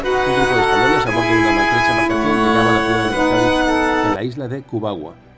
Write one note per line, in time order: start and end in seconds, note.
0.00 1.06 D#4
0.00 1.03 F#4
0.00 0.54 B4
0.00 1.05 F#5
0.56 1.07 A4
1.05 3.12 E4
1.05 2.11 E4
1.05 2.08 G#4
1.05 2.09 G#5
2.08 3.12 A3
2.08 3.11 C#5
2.08 4.16 F#5
3.11 4.16 B3
3.11 4.16 D#4
3.11 3.63 B4
3.66 4.16 A4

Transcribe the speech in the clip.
un grupo de españoles a bordo de una maltrecha embarcación llegaba a la ciudad de Nueva Cádiz, en la isla de Cubagua,